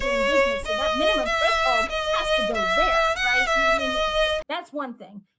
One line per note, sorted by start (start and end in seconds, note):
0.00 0.63 C#5
0.65 1.25 D#5
1.25 1.88 E5
1.89 2.52 D#5
2.54 3.16 E5
3.16 3.46 F#5
3.46 3.78 E5
3.78 4.41 D#5